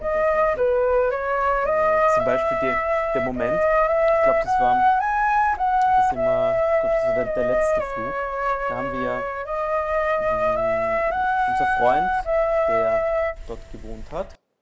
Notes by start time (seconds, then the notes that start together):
0.00 D#5
0.57 B4
1.11 C#5
1.65 D#5
2.19 E5
3.35 D#5
3.88 E5
4.45 F#5
5.00 G#5
5.57 F#5
6.15 E5
7.25 D#5
7.79 C#5
9.45 D#5
10.56 E5
11.11 F#5
12.24 E5